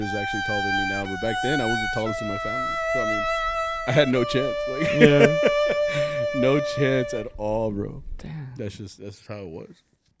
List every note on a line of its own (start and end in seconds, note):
0.00 1.03 G5
1.04 2.05 F#5
2.05 4.12 E5
4.13 7.24 D5